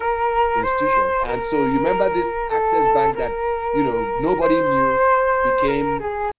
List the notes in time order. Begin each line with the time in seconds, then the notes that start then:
0.00 A#4
0.63 C5
1.27 A#4
2.49 A4
3.15 A#4
4.41 C5
5.67 A#4
5.99 G#4